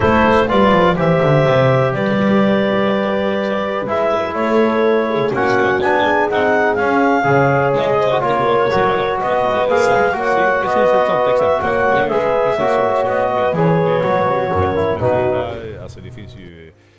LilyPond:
<<
  \new Staff \with { instrumentName = "clarinet" } { \time 4/4 \tempo 4 = 124 c''4 d''4 e''2 | d''1 | e''4 cis''2 fis''4 | gis''4 fis''4 f''2 |
dis''4 cis''2 dis''4 | f''4 fis''4 dis''4. e''8 | fis''4 e''2 dis''4 | cis''2. b'4 | }
  \new Staff \with { instrumentName = "horn" } { \time 4/4 a'4 b'4 c''2 | b'1~ | b'4 a'4. gis'8 fis'4~ | fis'8 gis'2~ gis'8 cis''4~ |
cis''8 c''8 ais'2 b'4~ | b'4 cis''4 b'2 | cis''4 b'4 cis''4. b'8~ | b'2 ais'4 fis'4 | }
  \new Staff \with { instrumentName = "trombone" } { \time 4/4 e'4 f'4 g'2~ | g'1 | e'2. cis'4 | d'4 dis'4 cis'4 gis'4~ |
gis'8. fis'16 f'4 fis'2 | gis'4 fis'2.~ | fis'4 gis'4 fis'2 | gis'4 fis'4. e'8 dis'4 | }
  \new Staff \with { instrumentName = "double bass" } { \time 4/4 a4 g8 f8 e8 d8 c4 | g1 | gis4 a2 ais4 | b4 c'4 cis'4 cis4 |
gis4 ais4 fis4 b4 | ais8 gis8 ais4 b2 | ais4 gis4 ais4 b4 | e4 fis4 fis,4 b,4 | }
>>